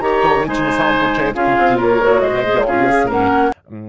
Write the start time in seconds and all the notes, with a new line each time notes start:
0.00 D#3 G4 C#5 A#5
0.44 G#3 D#4 C5 G#5
1.33 C#4 F4 G#4 F5
1.58 C4
1.77 A#3 A#4 C#5
2.01 F#4
2.19 G#3 C5 D#5
2.43 G#4
2.65 C#4 F4 G#4 F5
2.89 G#4
3.05 A#3 C#4 A#4 F#5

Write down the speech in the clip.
to već na samom početku ti uh, negde objasni